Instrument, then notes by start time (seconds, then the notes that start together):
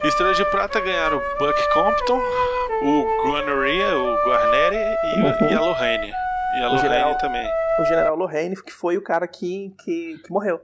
flute
0.00 D5
0.69 C#5
1.35 D5
2.00 B4
2.68 A4
3.37 C#5
4.04 D5
4.72 E5
6.09 F#5
7.43 E5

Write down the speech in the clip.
Estrela de Prata ganharam o Buck Compton, o Guarneria, o Guarneri e, Uhum. e a Lorraine. E a O Lorraine general- também. O general Lorraine, que foi o cara que, que, que morreu.